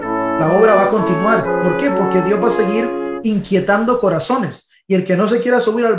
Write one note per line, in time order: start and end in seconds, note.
0.00 0.45 A2
0.00 0.48 C#4
0.00 0.47 E4
0.00 0.44 A4
0.44 0.69 F#3
0.44 0.70 A3
0.44 0.93 F#4
0.44 0.91 D5
0.70 0.94 G#3
0.70 0.93 B3
0.94 1.41 A3
0.94 3.26 C#4
0.94 1.17 E4
0.94 1.43 C#5
1.22 1.42 F#4
1.42 1.87 F3
1.42 1.88 G#4
1.42 1.87 B4
1.87 2.33 F#3
1.87 2.34 F#4
1.87 2.31 A4
2.31 3.26 C#3
2.31 3.27 F4
2.31 3.24 G#4